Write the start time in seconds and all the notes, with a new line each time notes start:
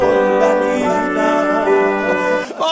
0.00 G3 B3 D4 G4
0.82 F#3 D4 A4
1.62 G3 G4 B4
2.04 F#3 B4